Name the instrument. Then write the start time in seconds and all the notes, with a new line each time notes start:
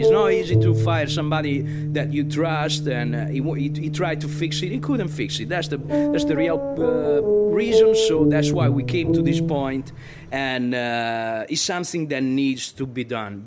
tuba
0.00 A3
0.51 A2
0.94 D3
5.90 D4
6.33 C#4
6.80 B3
7.03 A3
7.21 G#3
7.70 A3
8.16 D3
8.59 B2
9.05 E3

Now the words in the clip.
It's not easy to fire somebody that you trust, and uh, he, he, he tried to fix it. He couldn't fix it. That's the that's the real uh, reason. So that's why we came to this point, and uh, it's something that needs to be done.